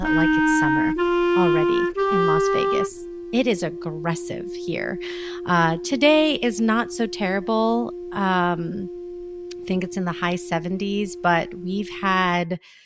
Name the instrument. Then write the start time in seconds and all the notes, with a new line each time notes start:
clarinet
0.02 D#4
0.95 F4
1.95 G4
2.88 F4